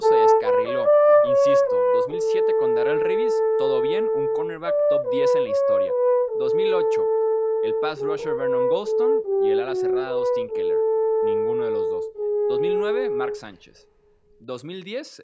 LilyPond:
\new Staff \with { instrumentName = "horn" } { \time 4/4 \tempo 4 = 143 a'4 b'8 cis''8 d''4 cis''4 | b'4 a'2.~ | a'2. d''4 | b'4 cis''4 b'4 a'4~ |
a'2. gis'8 ais'8 | b'4 a'4 g'4 fis'4 | b'4 a'2.~ | a'4 gis'2. | }